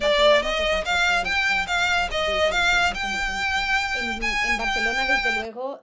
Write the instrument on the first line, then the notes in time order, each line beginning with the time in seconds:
violin
0.01 D5
0.42 D#5
0.85 F5
1.24 G5
1.67 F5
2.11 D#5
2.51 F5
2.94 G5
4.21 G#5
4.59 G5